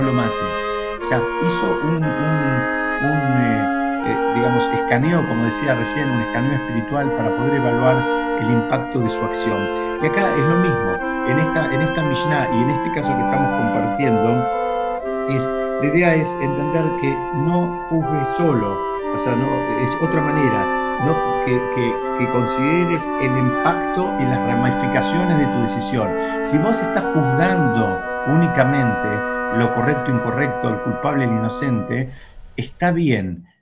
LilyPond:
<<
  \new Staff \with { instrumentName = "flute" } { \time 4/4 \tempo 4 = 60 dis''4 cis''4 dis''4 f''4 | g''4 gis''2 f''4~ | f''2 g''2 | a''4 g''8 f''4. e''4 |
a''2 g''8 b''8 ais''4 | a''4 g''8 a''2 g''8~ | g''2 e''4 fis''4 | dis''1 | }
  \new Staff \with { instrumentName = "oboe" } { \time 4/4 c''4 ais'4 gis'2 | ais'4 c''2 ais'4~ | ais'4 c''4 d''4 c''4~ | c''4 b'4 c''2~ |
c''2. d''4~ | d''2 e''4 d''4 | b'2 a'8 g'8 fis'4~ | fis'1 | }
  \new Staff \with { instrumentName = "clarinet" } { \time 4/4 gis'4 f'4 dis'4 cis'4~ | cis'4 dis'2 d'4~ | d'4 f'2 e'4 | f'8 e'8 d'4 a'4 g'4 |
f'2 g'2 | fis'4 g'2 fis'4 | d'2 cis'2 | b1 | }
  \new Staff \with { instrumentName = "bassoon" } { \time 4/4 gis4 ais4 c'4 cis'4 | ais4 gis2 ais4~ | ais4 a4 ais4 c'4 | f4 g4 a8 b8 c'4 |
f4 f'4 e'4 d'4 | c'4 b4 c'4 d'4 | g2 a4 ais4 | b1 | }
>>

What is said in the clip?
lo mate. O sea, hizo un, un, eh, eh, digamos, escaneo, como decía recién, un escaneo espiritual para poder evaluar el impacto de su acción. Y acá es lo mismo, en esta, en esta Mishnah y en este caso que estamos compartiendo, es, la idea es entender que no juzgues solo, o sea, no, es otra manera, no, que, que, consideres el impacto y las ramificaciones de tu decisión. Si vos estás juzgando únicamente lo correcto, incorrecto, el culpable, el inocente, está bien,